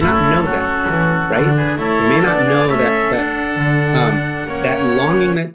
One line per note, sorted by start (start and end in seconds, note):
0.00 0.42 A3
0.00 1.35 C#4
0.00 0.43 E4
0.00 1.56 A4
0.42 0.86 F#3
0.42 1.56 F#4
0.89 1.33 E3
1.35 1.76 D3
1.35 1.77 D4
1.56 1.78 G#4
1.56 1.79 B4
1.76 2.21 A3
1.76 2.22 E4
1.76 2.45 A4
1.76 2.24 C#5
2.23 2.68 B3
2.23 2.69 D4
2.23 2.69 D5
2.45 2.68 G#4
2.68 3.14 A3
2.68 3.15 C#4
2.68 4.47 A4
2.68 3.13 E5
3.13 3.56 D4
3.13 4.48 D4
3.13 5.37 F#5
3.56 4.45 D3
4.47 5.36 A#3
4.47 5.37 C#4
4.47 5.37 C#5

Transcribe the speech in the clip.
not know that, right? They may not know that that um, that longing that